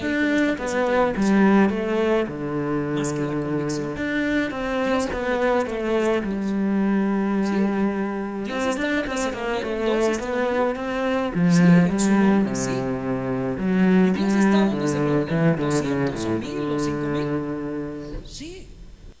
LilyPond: \new Staff \with { instrumentName = "cello" } { \time 4/4 \tempo 4 = 106 d'4 b4 g4 a4 | d2. d'4 | c'4 b4 a4 g4~ | g2. c'8 d'8 |
c'8 ais8 a4 b4 c'4 | f4 g4 c2 | fis4 g4 d4 e8 d8 | cis8 a,8 d2. | }